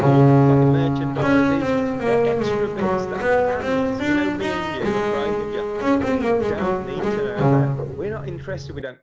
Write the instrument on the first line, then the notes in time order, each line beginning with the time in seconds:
double bass
0.00 C#3
1.22 C#4
1.60 C4
2.00 A#3
2.40 G#3
2.79 F#3
3.20 B3
3.61 C4
3.99 D4
4.41 D#4
4.83 G#3
5.81 C#4
6.03 C4
6.21 A#3
6.41 G#3
6.59 F#3
7.02 G#3
7.39 C#3